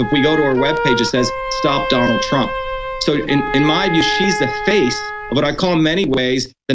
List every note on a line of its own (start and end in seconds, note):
0.00 0.55 G#4
0.56 1.10 A#4
1.14 3.28 C5
3.28 5.46 G#4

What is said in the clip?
If we go to her webpage, it says, Stop Donald Trump. So, in, in my view, she's the face what I call in many ways the